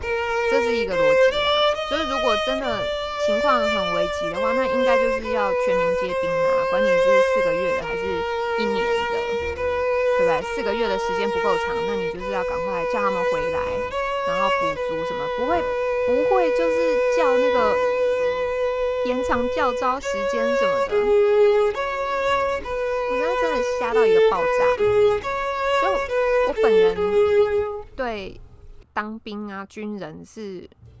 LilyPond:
\new Staff \with { instrumentName = "violin" } { \time 4/4 \tempo 4 = 69 ais'4 c''8 d''8 dis''4 d''4~ | d''4 c''4 b'4 c''4~ | c''4 ais'2 b'4 | ais'2 b'2 |
cis''4 b'2.~ | b'2. cis''4 | gis'4 cis''4 b'4. a'8 | b'8 gis'8 cis''4 b'8 a'8 gis'4 | }